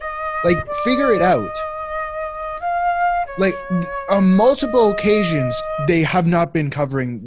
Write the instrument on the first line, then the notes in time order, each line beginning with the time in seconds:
flute
0.00 D#5
0.66 D5
1.32 D#5
2.60 F5
3.26 C#5
4.58 D#5